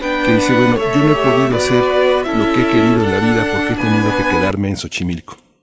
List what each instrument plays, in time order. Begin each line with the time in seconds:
0.00 cello B3, viola D4, violin B4 G5
0.39 violin F#5
0.75 cello A3, viola A4, violin C#5 E5
1.12 viola G4
1.50 cello B3, viola F#4, violin B4 D5
2.23 cello C#4, viola E4, violin A4 E5
3.01 viola D4, cello D4, violin F#5
3.76 cello B3, violin B4 G#5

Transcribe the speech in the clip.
que dice, bueno, yo no he podido hacer lo que he querido en la vida porque he tenido que quedarme en Xochimilco.